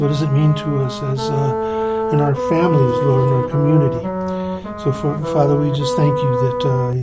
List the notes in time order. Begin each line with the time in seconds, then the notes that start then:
0.00 G#3
1.16 A3
2.33 B3
3.49 E3
4.01 F#3
4.63 G#3
5.20 E3
5.78 B3